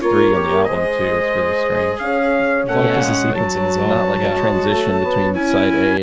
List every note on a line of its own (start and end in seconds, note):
0.00 0.69 A#3
0.00 0.34 F4
0.00 0.67 A#4
0.00 0.64 C#5
0.34 0.66 G4
0.64 2.66 G#4
0.64 2.00 C5
0.64 1.97 D#5
0.70 1.99 G#3
1.98 2.66 C#4
1.98 5.97 C#5
1.98 2.65 F5
2.66 3.01 A3
2.66 3.32 C#4
2.66 3.34 F#5
3.01 3.34 G#3
3.34 4.34 F#3
3.34 5.34 F#4
3.34 5.34 A5
4.34 4.67 G#3
4.67 5.01 A3
5.02 5.33 B3
5.33 5.97 C#4
5.33 5.97 E4
5.33 5.97 G#5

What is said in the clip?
three on the album too. It's really strange. What a piece of Like, sequencing as well. Not like Yeah. a transition between side A